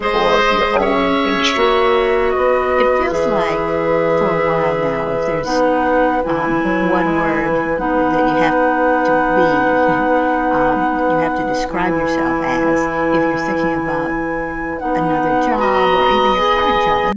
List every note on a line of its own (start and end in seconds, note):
0.00 0.75 G#3
0.00 1.55 G#4
0.00 0.79 C5
0.00 0.77 D#5
0.77 1.56 C#4
0.77 2.33 C#5
0.77 2.30 E5
1.55 2.34 A#3
1.55 3.10 F#4
2.30 15.58 B4
2.30 3.07 D#5
2.37 3.11 B3
3.10 5.44 E3
3.10 5.43 G#4
3.10 5.44 E5
5.44 6.22 B3
5.44 6.22 D#4
5.44 6.22 F#5
6.24 6.63 E3
6.24 7.76 E4
6.24 7.78 G#5
6.63 7.02 F#3
7.04 7.41 G#3
7.41 7.78 E3
7.76 11.68 B3
7.76 11.66 D#4
7.76 11.67 F#5
11.69 14.81 E3
11.69 14.79 E4
11.69 14.79 G#5
14.79 17.12 B3
14.79 15.57 D#4
14.79 15.57 F#5
15.57 16.35 F#4
15.57 17.12 D#5
15.57 16.35 A#5
16.36 17.12 G#4
16.36 17.12 G#5